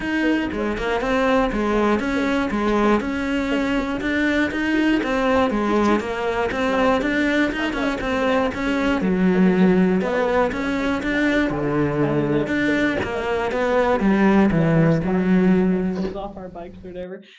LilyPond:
\new Staff \with { instrumentName = "cello" } { \time 4/4 \tempo 4 = 120 dis'4 gis8 ais8 c'4 gis4 | cis'4 gis4 cis'2 | d'4 dis'4 c'4 gis4 | ais4 c'4 d'4 dis'8 cis'8 |
c'4 cis'4 fis2 | b4 cis'4 d'4 d4~ | d4 d'4 ais4 b4 | g4 e4 fis2 | }